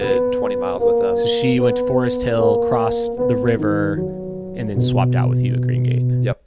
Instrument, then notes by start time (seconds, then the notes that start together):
tuba
0.00 B3
0.79 A#3
1.58 B3
2.38 A#3
3.17 B3
3.56 D#3
3.95 F#3
4.75 B2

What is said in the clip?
did 20 miles with them. So she went to Forest Hill, crossed the river, and then swapped out with you at Green Gate. Yep.